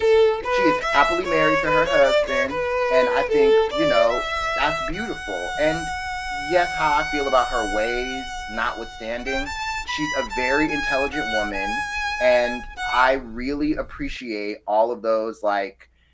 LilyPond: \new Staff \with { instrumentName = "violin" } { \time 4/4 \tempo 4 = 146 a'4 b'4 e''4 cis''4 | b'8 cis''8 d''8 cis''8 b'2 | a'4 d''4 e''2 | fis''1~ |
fis''1~ | fis''2~ fis''8 g''8 a''4 | b''4 a''4 gis''4 fis''4 | gis''2. fis''4 | }